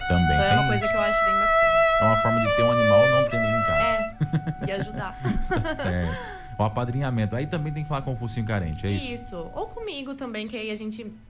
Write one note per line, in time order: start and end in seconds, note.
0.00 0.81 F#5
0.81 2.45 E5
2.45 3.27 D5
3.30 4.12 E5
4.12 9.84 F#5